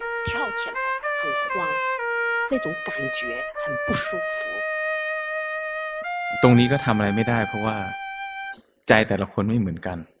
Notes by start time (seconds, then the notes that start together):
0.00 A#4
0.74 C5
1.02 D5
1.49 C5
1.98 A#4
2.52 D#5
3.54 D5
4.04 D#5
6.03 F5
6.53 G5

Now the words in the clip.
跳起来，很慌。这种感觉很不舒服。ตรงนี้ก็ทำอะไรไม่ได้เพราะว่าใจแต่ละคนไม่เหมือนกัน